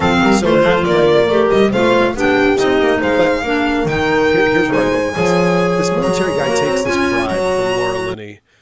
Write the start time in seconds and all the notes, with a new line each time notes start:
0.00 F3 C4 A4 F5
0.21 G3 A#4
0.42 A3 F4 C5
0.63 F3 A4
0.84 A#3 A#4 D5
1.29 A3 G4
1.50 G3 D#5
1.70 A3 F4 C5 F5
2.14 B3 D4 G4 G5
2.57 C4 D#4 D#5
2.78 A#3
2.99 G#3 C5 F5
3.42 A#3 D4 A#4
3.85 D#3 D#4 G5
4.71 G#3 C5 G#5
5.13 F3 G#4 C#5
6.01 F#3 A#5
6.19 G#3
6.45 A#3 F#4
6.64 C4
6.84 C#4 F4 G#5
7.28 F#3 F#4 A#5